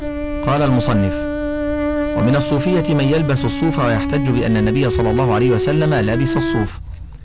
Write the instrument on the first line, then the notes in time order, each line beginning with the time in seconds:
viola
0.00 D4
3.34 C#4
4.46 F#4
6.11 E4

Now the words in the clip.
قال المصنف ومن الصوفية من يلبس الصوف ويحتج بأن النبي صلى الله عليه وسلم لبس الصوف.